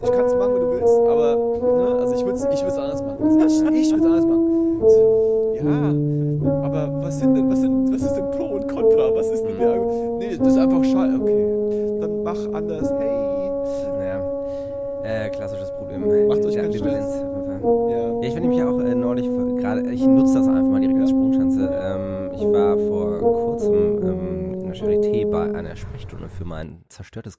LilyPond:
\new Staff \with { instrumentName = "tuba" } { \time 4/4 \tempo 4 = 75 b4 ais4 b4 cis'4 | dis'4 e'4 a4 d4 | cis'4 c'4 cis'4 a4 | ais4 c'4 gis2 |
cis'1 | gis4 cis'4 ais4 b4~ | b4 c'2 cis'4 | gis4 ais8 gis8 fis4 gis4 | }